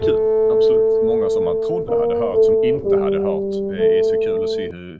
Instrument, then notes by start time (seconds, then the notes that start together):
tuba
0.00 A3
1.87 A#3
2.32 A3
2.84 G3
3.77 A3